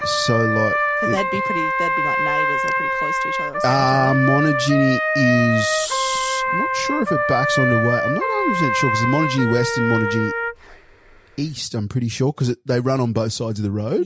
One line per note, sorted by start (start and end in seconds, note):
0.00 1.16 D5
1.16 3.51 C5
3.53 4.68 D5
4.68 5.86 D#5
5.90 7.06 C5
7.06 8.20 D5
8.20 9.37 C5
9.37 10.55 A#4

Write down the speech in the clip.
So like, Cause it- they'd be pretty, they'd be like neighbors or pretty close to each other or something. uh, wouldn't Montejinni is not sure if it backs onto way. I'm not 100% sure because the Montejinni West and Montejinni East, I'm pretty sure because they run on both sides of the road.